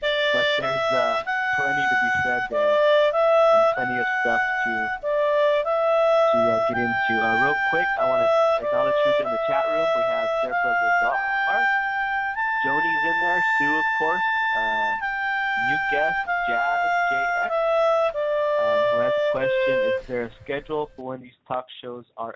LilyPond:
\new Staff \with { instrumentName = "clarinet" } { \time 4/4 \tempo 4 = 96 d''4 e''4 fis''2 | d''4 e''4 fis''2 | d''4 e''4.~ e''16 g''4~ g''16~ | g''8. e''4 d''4 e''4~ e''16~ |
e''8. f''4 g''2 a''16~ | a''1 | g''2 f''2 | e''4 d''2 c''4 | }